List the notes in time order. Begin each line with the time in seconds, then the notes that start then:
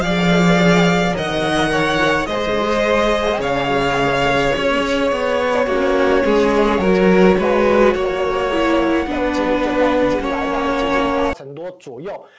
0.00 F3 G#4 D5 F5
1.13 D#3 A#4 D#5 F#5
1.71 C#5
2.26 G#3 G#4 C5 D#5
3.38 C#3 C#5 F5
4.56 C#4 C#5
5.11 B3
5.66 A#3 C#4 F#4
6.24 G#3 G#4
6.79 F#3 F#4 A#4
7.38 G#3 B4
7.93 A#3 C#5 F#5
8.52 E4
9.06 B3 D4 B4
10.19 A#3 C#4 C#5